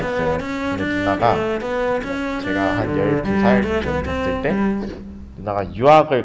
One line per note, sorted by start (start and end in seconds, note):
0.00 0.39 B3
0.39 0.79 C#4
0.79 1.19 D4
1.23 1.60 A3
1.60 2.01 B3
2.03 2.43 C#4
2.43 2.83 D4
2.85 3.24 D3
3.24 3.63 G3
3.63 3.83 A3
3.84 4.04 B3
4.05 4.45 C4
4.47 4.88 G3